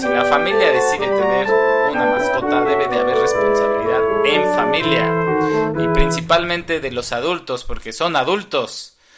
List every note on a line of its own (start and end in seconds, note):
0.00 0.49 B3
0.00 0.73 G4
0.00 0.48 D5
0.00 0.49 G5
0.49 0.97 A3
0.49 0.98 C5
0.49 0.97 A5
0.73 0.97 F#4
0.98 1.45 G3
0.98 1.19 G4
0.98 1.46 D5
0.98 1.11 A#5
1.11 1.22 B5
1.19 1.43 F#4
1.19 1.44 A#5
1.44 1.92 A3
1.44 1.93 E4
1.44 1.91 C5
1.44 1.91 A5
1.91 2.15 B3
1.91 2.17 D4
1.91 2.39 B4
1.91 2.40 G5
2.18 2.40 C#4
2.18 2.40 E4
2.40 2.63 D4
2.40 3.33 F#4
2.40 2.88 A4
2.40 2.65 F#5
2.65 2.88 C#4
2.65 2.89 E5
2.88 3.11 B3
2.88 3.83 B4
2.88 3.84 D5
3.11 3.35 A3
3.33 3.83 G#3
3.33 4.29 E4
3.83 4.07 A3
3.83 4.55 A4
3.83 4.32 C#5
4.08 4.32 G#3
4.32 4.79 F#3
4.32 4.80 D4
4.32 4.79 D5
4.56 4.79 G#4
4.79 5.27 E3
4.79 5.26 E4
4.79 5.73 A4
4.79 5.74 C5
5.26 5.74 D#3
5.26 5.50 F#4
5.52 5.75 A3
5.73 6.21 E3
5.73 6.22 E4
5.73 6.21 G#4
5.73 6.21 B4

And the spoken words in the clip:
Si la familia decide tener una mascota, debe de haber responsabilidad en familia y principalmente de los adultos, porque son adultos,